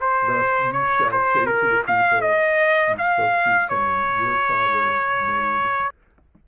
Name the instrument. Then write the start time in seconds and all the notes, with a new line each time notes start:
trumpet
0.00 C5
0.72 C#5
1.11 C5
1.45 A#4
1.87 F5
2.21 D#5
2.97 F5
3.69 C#5